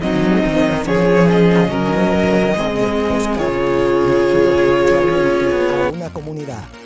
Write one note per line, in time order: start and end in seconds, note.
0.00 0.45 F#3
0.00 0.84 C4
0.00 0.86 D#4
0.00 0.85 D#5
0.46 0.86 D#3
0.84 1.69 F3
0.84 2.53 C#4
0.84 1.71 G#4
0.84 1.28 C#5
1.30 3.38 D#5
1.69 2.54 F#3
1.69 2.55 A#4
2.55 3.39 G#3
2.55 3.39 C4
2.55 5.90 G#4
3.38 5.08 C#3
3.38 5.90 F4
3.38 5.90 C#5
5.10 5.51 C#4
5.51 5.90 B3